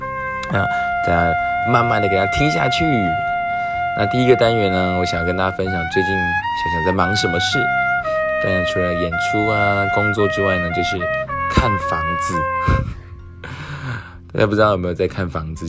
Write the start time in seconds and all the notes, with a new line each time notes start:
0.00 C5
0.53 F5
5.65 F#5
5.91 G#5
6.42 A#5
6.99 F#5
7.51 F5
8.04 D#5
9.11 F5
10.18 D#5
10.69 F5
10.99 D#5
11.28 C#5
11.54 C5
11.79 C#5
12.32 C5